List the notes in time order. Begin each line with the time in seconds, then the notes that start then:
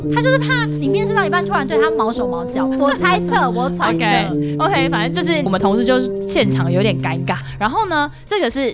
0.00 D3
0.83 G3
1.70 A3
2.15 B3
2.52 C4
2.97 F3
3.84 E3
4.27 D3
4.73 E3
5.13 F3
5.59 G3
6.41 C3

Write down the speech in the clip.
他就是怕你面试到一半突然对他毛手毛脚。我猜测，我揣测。OK OK，反正就是我们同事就是现场有点尴尬，然后呢，这个是。